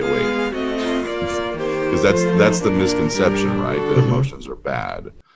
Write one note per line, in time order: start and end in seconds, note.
0.00 0.52 G#3
0.00 0.52 B3
0.00 0.51 G#4
0.00 0.53 F5
0.51 1.05 A3
0.51 1.03 C4
0.51 0.77 F#4
0.51 1.05 D#5
0.80 1.58 F4
1.03 2.08 A#3
1.03 1.53 A#3
1.03 1.58 D5
1.53 2.06 D#3
1.53 2.07 G4
1.53 2.61 C5
2.07 2.60 F3
2.07 2.58 A3
2.07 2.33 F4
2.34 2.60 D#4
2.58 3.13 A#2
2.58 3.10 A#3
2.58 3.12 D4
2.58 3.65 A#4
3.13 3.65 G2
3.13 4.18 D4
3.13 3.64 G4
3.64 4.17 D3
3.64 4.16 F#4
3.64 4.21 A4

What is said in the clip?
away because that's that's the misconception right? That mm-hmm. emotions are bad.